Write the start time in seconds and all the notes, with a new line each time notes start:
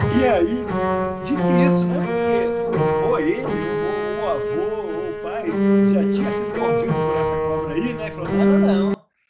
0.00 G#3
0.70 F#3
1.39 F3
2.04 A#3
2.76 D#3
3.48 G#3
5.52 G3
6.21 G#3
6.56 A#3
6.89 D#3
8.28 G3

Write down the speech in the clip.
E aí, diz que isso, né? Porque ou ele, ou, ou, o avô, ou o pai já tinha sido mordido por essa cobra aí, né? E falou: não, não, não.